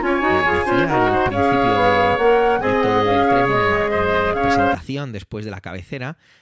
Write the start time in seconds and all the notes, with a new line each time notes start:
0.00 C#4 F4 C#5 G#5
0.20 D#4 F#4
0.45 F4 G#4
0.65 C#4 F4 C5
0.87 D#4 F#4 A#4 F#5
1.13 C5
1.30 C#4 G#4 C#5 F5
1.75 B3
2.17 A#3 A#4 F#5
2.60 C4 G#4 D#5 G#5
2.81 F#5
3.04 C#4 F5
3.26 C#5
3.47 G#3 D#5
3.90 C5
4.33 C#4 C#5 F5
4.57 C5